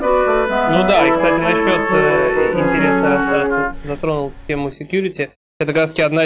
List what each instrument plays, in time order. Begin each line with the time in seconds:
0.00 bassoon B3, clarinet F#4, oboe B4, flute D5
0.26 bassoon A3
0.47 bassoon G#3, clarinet B3, flute E5
0.72 bassoon F#3
0.93 bassoon E3, clarinet E4, oboe A4
1.15 oboe G#4, flute D5
1.40 bassoon A3, oboe A4, flute C#5
1.63 bassoon G#3
1.87 bassoon F#3, clarinet F#4
2.07 bassoon E3
2.34 bassoon D#3, flute B4
2.51 bassoon F3, clarinet C#4, oboe G#4
2.77 bassoon F#3, flute A4
3.02 oboe F#4
3.24 bassoon C#3, flute G#4
3.49 oboe F4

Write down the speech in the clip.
Ну да, и, кстати, насчет, э, интересно, раз, затронул тему security, это как раз одна